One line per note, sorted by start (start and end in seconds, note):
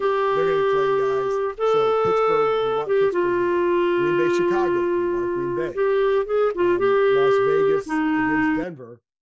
0.00 1.55 G4
1.57 2.86 A4
2.86 3.12 G4
3.12 5.72 F4
5.74 6.25 G4
6.25 6.51 G#4
6.54 6.78 F4
6.78 7.82 G4
7.86 8.63 D#4